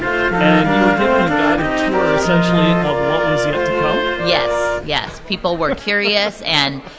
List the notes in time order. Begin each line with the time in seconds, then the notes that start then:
0.00 A3 F4 C5 F5
0.30 F3 D#4 A4
0.63 G3 D4 A#4
0.95 A3 C4 C5
1.28 A#3 D4 A4
1.56 C4 D#4 G4 D#5
1.92 G4 A#4 D5
2.20 F3 F4 D#5
2.56 A4
2.84 A#3 A#4 D5
3.51 A3 C5
4.12 A#3 D5
4.48 A#4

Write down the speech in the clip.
and you were giving a guided tour essentially of what was yet to come? Yes, yes. People were curious and,